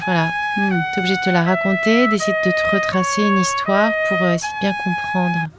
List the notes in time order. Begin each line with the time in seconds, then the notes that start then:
0.00 G#5
0.71 F#5
1.45 E5
2.19 D#5
2.91 C#5
3.65 D#5
4.41 G#5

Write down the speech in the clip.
Voilà. Hmm, T'es obligé de te la raconter, d'essayer de te retracer une histoire pour euh, essayer de bien comprendre.